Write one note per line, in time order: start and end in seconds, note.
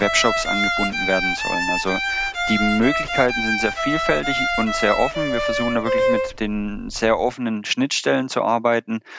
0.00 0.44 E5
0.44 0.91 F5
0.92 1.38 G5
1.38 1.85 A5
1.86 2.33 G5
2.34 2.81 F5
2.82 3.06 E5
3.07 3.28 F5
3.28 3.75 G5
3.75 4.22 E5
4.22 4.66 F5
4.66 5.12 E5
5.14 5.84 D5
5.84 6.31 C5